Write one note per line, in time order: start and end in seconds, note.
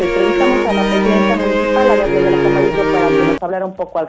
0.00 0.35 A#3
0.00 0.67 F4
0.00 1.36 A#4
0.00 0.68 C#5
0.37 0.66 G#3
0.66 1.34 G3
0.66 2.03 D#4
0.66 1.03 D#5
1.04 1.37 C#5
1.35 2.03 G#3
1.35 2.72 G#4
1.35 2.03 C5
2.03 2.70 C#3
2.03 2.71 F4
2.03 3.38 A#4
2.70 3.37 D#3
2.70 3.07 D#4
2.70 3.38 G4
3.07 3.38 C#4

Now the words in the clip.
Entrevistamos a la presidenta municipal, Ariadna Yala Camarillo, para que nos hablara un poco al